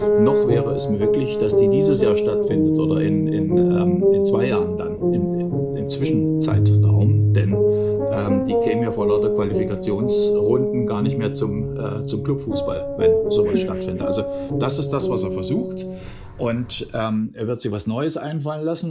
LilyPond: \new Staff \with { instrumentName = "tuba" } { \time 4/4 \tempo 4 = 120 gis4 cis4 gis4 g4 | gis4 dis2 f4 | g4 gis4 f4 cis4 | dis4 gis,2 gis4 |
cis'8 c'8 ais4 gis4 fis4 | gis2 cis2~ | cis4 cis'4 a8 gis8 fis4 | cis'4 cis4 fis2 | }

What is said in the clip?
noch wäre es möglich, dass die dieses Jahr stattfindet oder in, in, ähm, in zwei Jahren dann im, im Zwischenzeitraum. Denn ähm, die kämen ja vor lauter Qualifikationsrunden gar nicht mehr zum, äh, zum Clubfußball, wenn sowas stattfindet. Also das ist das, was er versucht. Und ähm, er wird sich was Neues einfallen lassen.